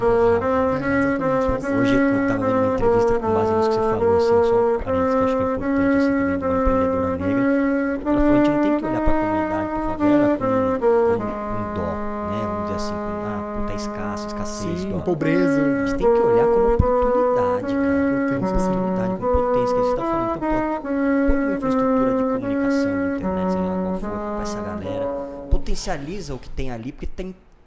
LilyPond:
\new Staff \with { instrumentName = "bassoon" } { \time 4/4 \tempo 4 = 75 ais8 c'8 cis'8 c'8 cis'4 c'8 ais8 | a4 ais4 c'4 cis'4 | c'4 cis'4 d'4 dis'4~ | dis'8 d'8 c'8 ais8 gis2~ |
gis2. cis'4 | ais4 b4 cis'4 fis4 | b4 e'8 dis'8 cis'4 c'4 | cis'4 fis4 gis4 cis4 | }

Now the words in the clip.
Porrada, né? É, cara? exatamente isso. Hoje eu tava vendo uma entrevista com base nisso que você falou, assim, só um parênteses que eu acho que é importante, assim, também, de uma empreendedora negra. Ela falou, a gente não tem que olhar para a comunidade, para a favela, com como com dó, né? Vamos dizer assim, com ah, puta, é escasso, escassez, sim, dó. pobreza. A gente tem que olhar como oportunidade, cara. Potência, oportunidade, sim. como potência, que você está falando. Então, pô, põe uma infraestrutura de comunicação, de internet, seja lá qual for, para essa galera, potencializa o que tem ali, porque tem